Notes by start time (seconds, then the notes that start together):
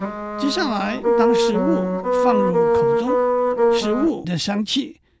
0.00 G#3
1.03 A#3
1.52 F#3
2.02 B3
2.52 A#3
3.05 B3
3.56 A#3
3.80 G#3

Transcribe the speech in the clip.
接下来，当食物放入口中，食物的香气。